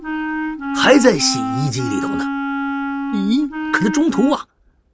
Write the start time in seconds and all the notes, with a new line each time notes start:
0.00 D#4
0.57 C#4
1.14 C4
1.74 C#4
3.48 D#4
4.06 C#4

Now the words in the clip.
还在洗衣机里头呢。咦，可他中途啊，